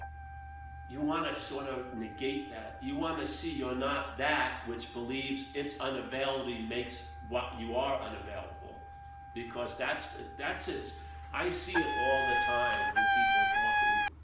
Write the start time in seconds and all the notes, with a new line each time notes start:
0.00 G5
11.75 G#5
12.95 G5
13.54 G#5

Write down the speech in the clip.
you want to sort of negate that. You want to see you're not that which believes its unavailability makes what you are unavailable. Because that's that's it. I see it all the time when people are talking